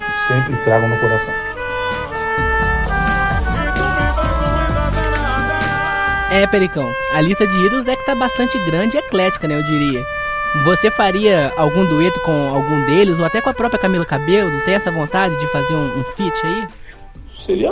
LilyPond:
\new Staff \with { instrumentName = "oboe" } { \time 4/4 \tempo 4 = 115 gis'4 a'2 b'4 | a'4. g'4 fis'16 e'16 fis'4 | e'4. a'8 g'2~ | g'4 c''4 d''4 c''4~ |
c''4. d''8 e''4 d''4~ | d''4. c''8 b'2 | a'4 cis''4 b'4 a'4~ | a'4 b'2 a'4 | }